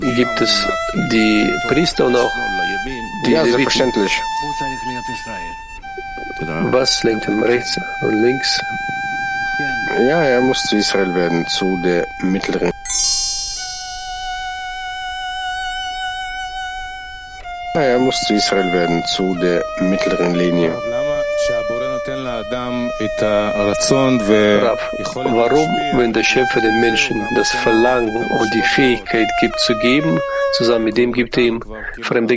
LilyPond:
\new Staff \with { instrumentName = "violin" } { \time 4/4 \tempo 4 = 62 e''4 f''4 g''4 a''4~ | a''2 g''2~ | g''1~ | g''2 fis''2~ |
fis''2 f''2 | dis''4 d''2 dis''4~ | dis''2 f''4 g''4 | gis''4 g''4 f''8 dis''8 cis''4 | }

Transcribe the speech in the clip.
gibt es die Priester und auch die Ja, selbstverständlich. Was lenkt ihn rechts und links? Ja, er muss zu Israel werden, zu der mittleren. Er muss zu Israel werden, zu der mittleren Linie. Rav, warum, wenn der Schöpfer den Menschen das Verlangen und die Fähigkeit gibt zu geben, zusammen mit dem gibt er ihm fremde